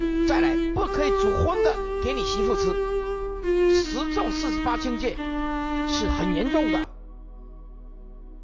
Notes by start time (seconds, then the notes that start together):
0.00 E4
0.86 G4
1.53 A4
1.74 G4
3.43 F4
3.84 D#4
5.17 D4
6.45 D#4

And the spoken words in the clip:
再来，不可以煮荤的给你媳妇吃。十众四十八轻戒是很严重的。